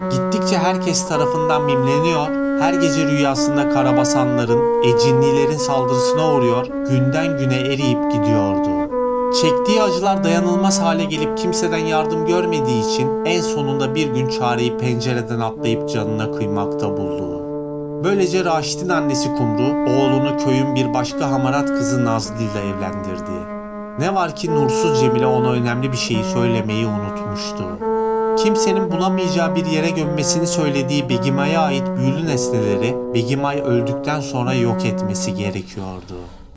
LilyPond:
\new Staff \with { instrumentName = "bassoon" } { \time 4/4 \tempo 4 = 54 fis4 b4 cis'4 d'4 | ais4 b4 cis'4 d'4 | b4 g4 a2~ | a2 d2~ |
d4 d'2 cis'4 | gis2 a4 gis8 fis8 | gis4 a4 fis4 f4 | fis4 b,4 cis4 fis4 | }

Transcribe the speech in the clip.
Gittikçe herkes tarafından mimleniyor. Her gece rüyasında karabasanların, ecinlilerin saldırısına uğruyor, günden güne eriyip gidiyordu. Çektiği acılar dayanılmaz hale gelip kimseden yardım görmediği için en sonunda bir gün çareyi pencereden atlayıp canına kıymakta buldu. Böylece Raşit'in annesi Kumru, oğlunu köyün bir başka hamarat kızı Nazlı ile evlendirdi. Ne var ki Nursuz Cemile ona önemli bir şeyi söylemeyi unutmuştu. kimsenin bulamayacağı bir yere gömmesini söylediği Begima'ya ait büyülü nesneleri Begimay öldükten sonra yok etmesi gerekiyordu.